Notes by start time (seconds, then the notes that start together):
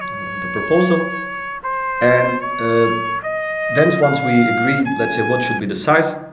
0.00 C#5
1.63 C5
2.40 C#5
3.22 D#5
4.02 F5
4.84 G#5